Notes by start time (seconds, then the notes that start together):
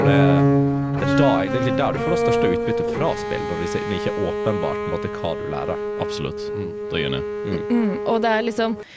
0.00 C#3
1.00 C#4
1.45 C4
1.95 A#3
2.95 G#3